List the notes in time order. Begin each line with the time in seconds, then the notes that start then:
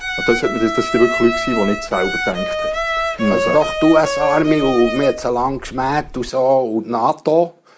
0.00 F#5
0.42 E5
1.91 F#5
2.34 D#5
2.73 E5
3.18 C#5
3.60 D#5
4.03 C#5
4.43 D#5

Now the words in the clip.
Und das, hat man, das, das sind wirklich Leute die nicht selber gedacht haben. Also doch die US-Armee und wir haben so lange geschmäht und so und NATO,